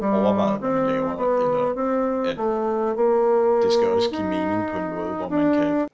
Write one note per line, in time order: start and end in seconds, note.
0.00 0.59 G3
0.60 1.16 C4
1.16 1.75 B3
1.75 2.34 C4
2.37 2.95 A3
2.95 4.10 A#3
4.10 5.28 D#4
5.29 5.88 D4